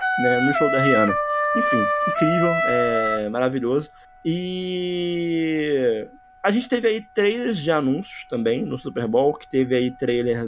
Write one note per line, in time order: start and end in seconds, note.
0.00 0.54 F#5
0.54 1.07 E5
1.08 2.15 D5
2.15 3.21 E5
3.21 10.44 F#5